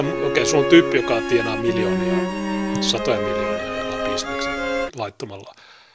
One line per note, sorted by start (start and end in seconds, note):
0.00 0.99 C#3
0.00 1.65 F4
0.00 0.98 G#4
0.00 0.96 C#5
0.96 1.65 C#4
0.96 2.94 C#5
0.96 1.61 G#5
1.65 2.29 F#3
1.65 1.95 F#4
1.65 2.95 A#5
1.95 2.28 F4
2.28 2.94 G3
2.28 2.93 D#4
2.94 3.57 G#3
2.94 4.90 G#4
2.94 3.59 C5
2.94 4.24 D#5
3.57 4.22 C4
3.57 4.24 D#5
4.22 4.88 C#4
4.22 4.57 C#5
4.22 4.89 F5
4.57 4.89 C5